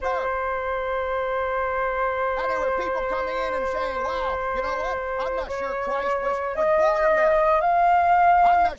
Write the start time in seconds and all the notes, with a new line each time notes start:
0.01 C5
5.47 C#5
6.55 D#5
7.61 F5